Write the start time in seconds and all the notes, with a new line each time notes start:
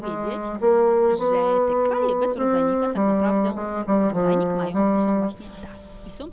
0.00 G#3
0.60 A#3
1.18 B3
2.36 C4
2.95 G3
3.55 G#3
3.86 G3
4.13 F3
4.73 G3